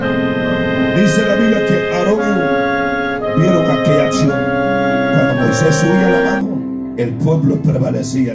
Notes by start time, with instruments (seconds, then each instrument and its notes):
0.00 bassoon G#3, viola G#4, clarinet C5 D#5
2.13 bassoon C#4, clarinet C#5 F5
3.20 bassoon C4, clarinet D#5
4.26 bassoon C#4, clarinet C#5 F5
5.35 bassoon C4, viola A#4, clarinet G5
5.87 bassoon A#3